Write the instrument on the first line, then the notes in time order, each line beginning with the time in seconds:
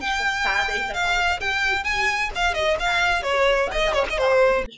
violin
0.00 G5
0.93 F5
1.40 G5
1.84 G#5
2.35 F5
2.53 D#5
2.79 F5
3.22 C#5
3.71 D#5
3.93 C#5
4.10 D#5
4.17 C5